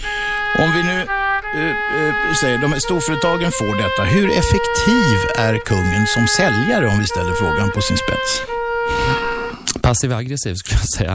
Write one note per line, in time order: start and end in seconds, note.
0.03 1.06 G#4
1.06 1.41 G4
1.42 2.82 G#4
2.82 3.51 A#4
3.51 4.21 C5
4.22 5.63 A#4
5.68 7.09 G#4
7.09 7.75 A#4
7.75 8.46 C5
8.47 9.53 A#4